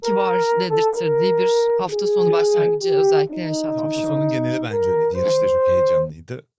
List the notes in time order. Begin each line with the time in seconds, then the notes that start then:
0.02 A#4
0.69 A4
0.94 A#4
1.89 G#4
2.80 G4
3.29 D#4
4.70 A#4
5.13 C5